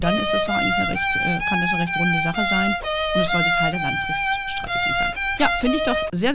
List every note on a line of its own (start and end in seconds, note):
0.03 0.47 D#5
0.47 0.94 F5
0.94 1.39 G5
1.39 1.86 G#5
1.86 2.33 G5
2.34 2.81 F5
2.83 3.27 D#5
3.27 3.72 F5
3.72 4.66 G5
4.67 5.14 F5
5.15 5.39 G5
5.39 5.62 F5
5.64 6.10 D#5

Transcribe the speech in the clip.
dann ist es doch eigentlich eine recht, äh, kann das eine recht runde Sache sein und es sollte Teil der Langfriststrategie sein. Ja, finde ich doch sehr,